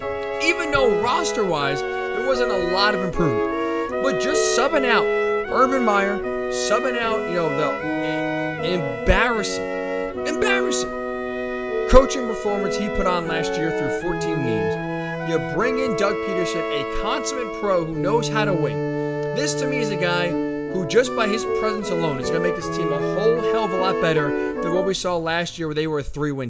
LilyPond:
<<
  \new Staff \with { instrumentName = "trumpet" } { \time 4/4 \tempo 4 = 77 e''2 fis''4 dis''4 | cis''4 dis''4 e''4 fis''4 | dis''4 e''4 fis''4 e''4~ | e''4 dis''2. |
e''4 fis''4 gis''4. fis''8 | e''2~ e''8 fis''4.~ | fis''1 | e''8 d''8 cis''8 d''8 cis''4 b'8 cis''16 d''16 | }
  \new Staff \with { instrumentName = "viola" } { \time 4/4 cis''4 b'4 cis''4 b'4 | gis'8 ais'8 b'2 cis''4 | b'1 | ais'4 fis'4 b'2~ |
b'4 a'4 gis'8 a'8 b'4 | cis''2. a'4~ | a'2. d''8 cis''8 | b'8 a'8 gis'4 a'2 | }
  \new Staff \with { instrumentName = "horn" } { \time 4/4 gis'2 fis'2 | e'4 fis'4 gis'4 fis'4~ | fis'4 b8 cis'8 dis'4 cis'8 b8 | cis'4 b4 fis'2 |
b4 cis'8 dis'8 e'2~ | e'2. d'4~ | d'2~ d'8 e'8 fis'4 | b4 e'2 fis'8 d'8 | }
  \new Staff \with { instrumentName = "tuba" } { \time 4/4 cis'4 gis4 ais4 b4 | cis'4 b8 a8 gis4 ais4 | b4 gis4 dis4 ais4 | fis4 b2 a4 |
gis4 fis4 e2 | a2. d4~ | d2 d'8 cis'8 b8 a8 | gis8 fis8 e4 a8 b8 d'8 b8 | }
>>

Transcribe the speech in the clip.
Even though roster wise, there wasn't a lot of improvement. But just subbing out Urban Meyer, subbing out, you know, the eh, embarrassing, embarrassing coaching performance he put on last year through 14 games. You bring in Doug Pederson, a consummate pro who knows how to win. This to me is a guy who just by his presence alone is going to make this team a whole hell of a lot better than what we saw last year where they were a three-win